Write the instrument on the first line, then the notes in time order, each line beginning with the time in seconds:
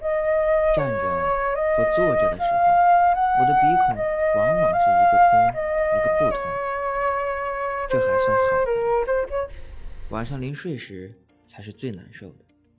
flute
0.00 D#5
0.78 C#5
1.55 D#5
2.38 F5
3.14 F#5
3.94 D#5
4.72 F5
5.53 D#5
6.31 C#5
7.89 C5
8.65 A#4
9.06 C5
9.29 C#5